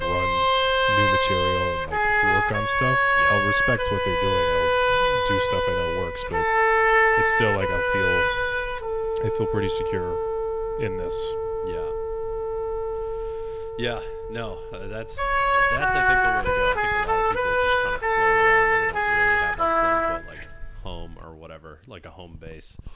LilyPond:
\new Staff \with { instrumentName = "oboe" } { \time 4/4 \tempo 4 = 95 c''2. gis'4 | cis''2 b'2~ | b'2 a'2 | b'2 a'2~ |
a'1~ | a'1 | cis''4 fis'4 b'8 gis'8 a'8 b'8~ | b'8 a'4. gis'4 e'4 | }